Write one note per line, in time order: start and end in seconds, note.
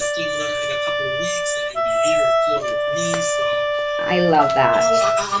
0.00 1.73 D5
1.74 2.60 E5
2.60 4.34 D5
4.36 5.23 E5